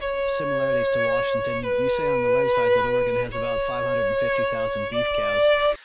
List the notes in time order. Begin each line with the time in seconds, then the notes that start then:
0.00 C#5
1.62 B4
3.31 C#5
4.92 D5